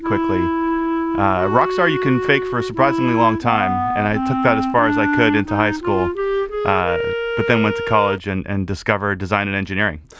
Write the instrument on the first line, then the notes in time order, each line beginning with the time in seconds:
clarinet
0.00 E4
1.35 F#4
2.73 E4
3.41 B3
4.11 C4
4.76 D4
5.44 D#4
5.80 F4
6.14 G4
6.49 G#4
6.83 A#4